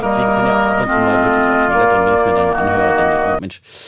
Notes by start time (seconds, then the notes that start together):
0.00 G3 A#3 A#4 D#5
0.85 A3 C4 F4
1.69 A#3 D5
2.52 D#3 F#4 D#5